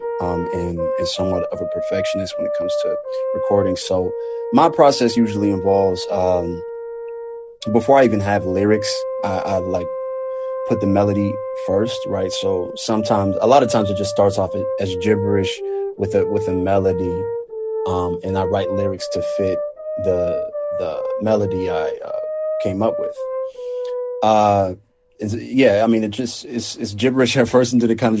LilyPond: \new Staff \with { instrumentName = "horn" } { \time 4/4 \tempo 4 = 79 ais'4 c''8 d''8 dis''4 d''4 | c''4 ais'2.~ | ais'2 d''4 c''4~ | c''1~ |
c''4 d''2 c''8 ais'8~ | ais'8 g'8 a'4 ais'4 a'4 | ais'8 c''8 d''4 dis''4 d''8 c''8 | ais'4 dis''4 d''8 c''8 b'4 | }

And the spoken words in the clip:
um, and and somewhat of a perfectionist when it comes to recording. So my process usually involves um, before I even have lyrics, I, I like put the melody first, right? So sometimes, a lot of times, it just starts off as gibberish with a with a melody, um, and I write lyrics to fit the the melody I uh, came up with. Uh, yeah, I mean, it just it's, it's gibberish at first, and then it kind of